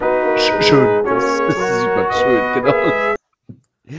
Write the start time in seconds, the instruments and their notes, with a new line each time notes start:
0.00 tuba B3, trombone D#4, horn F#4, trumpet B4
0.24 tuba A#3
0.51 tuba G#3, horn G#4
1.04 tuba A#3, trombone C#4, horn F#4, trumpet C#5
1.34 horn G#4
1.54 tuba F#3, trombone F#4, horn A#4
2.09 tuba B3, horn B4, trumpet D#5
2.63 tuba A#3, trombone G#4, trumpet E5
2.89 tuba G#3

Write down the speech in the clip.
Schön. Das, das sieht man schön, genau.